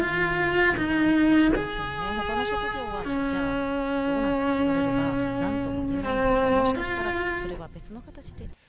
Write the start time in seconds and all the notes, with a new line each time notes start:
0.00 F4
0.76 D#4
1.55 G#4
3.04 C#4
6.03 C4
6.75 F4